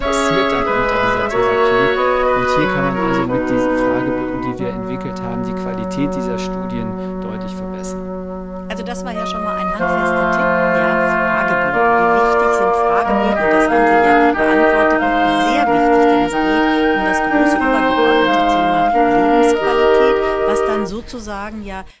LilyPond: <<
  \new Staff \with { instrumentName = "flute" } { \time 4/4 \tempo 4 = 92 e''2. dis''4 | cis''4 b'2 cis''4~ | cis''1~ | cis''2 dis''4 c''4~ |
c''2 d''2 | dis''4 f''4 dis''4 f''4~ | f''4 g''2. | f''2 dis''2 | }
  \new Staff \with { instrumentName = "oboe" } { \time 4/4 cis''4 b'4 cis''4. b'8~ | b'8 ais'8 fis'2.~ | fis'1~ | fis'2. f'4~ |
f'1 | ais'8 g'8 gis'4 g'4 c''4 | ais'2. c''4~ | c''4 ais'2. | }
  \new Staff \with { instrumentName = "clarinet" } { \time 4/4 gis'2 fis'2~ | fis'8 e'8 dis'2 ais4~ | ais1~ | ais2. a4~ |
a2 ais2~ | ais8 dis'4 d'8 dis'2 | d'4 dis'2.~ | dis'4 d'4 g'2 | }
  \new Staff \with { instrumentName = "bassoon" } { \time 4/4 cis'4 gis4 ais4 b4 | fis4 b,2 fis4~ | fis1~ | fis2. f4~ |
f2 ais2 | g8 dis8 ais4 dis4 gis4 | ais4 dis4 dis'8 d'8 c'8 ais8 | gis4 ais4 dis2 | }
>>